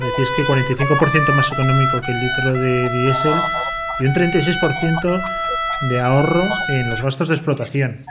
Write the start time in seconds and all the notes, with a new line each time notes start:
0.00 B4
0.78 C#5
1.00 D5
1.50 E5
2.02 F#5
2.53 E5
4.04 F#5
5.06 E5
6.03 F#5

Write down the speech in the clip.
Decís que 45% más económico que el litro de diésel y un 36% de ahorro en los gastos de explotación.